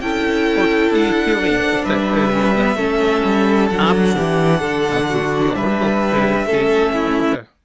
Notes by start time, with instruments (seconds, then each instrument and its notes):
0.00 cello C#4, viola E4, violin A4 G5
0.90 cello D4
0.96 violin F#5
1.38 viola D4
1.84 cello G3, violin B4 E5
2.31 viola C#4
2.55 viola B3
2.75 cello A3, viola C#4, violin A4
3.24 cello G3
3.69 cello F#3, viola D4, violin F#5
4.15 cello E3, violin G4
4.59 cello D3, violin A4
5.09 violin F#4
5.54 cello G3, violin B4 E5
6.46 cello A3, viola C#4, violin A4
6.92 violin E4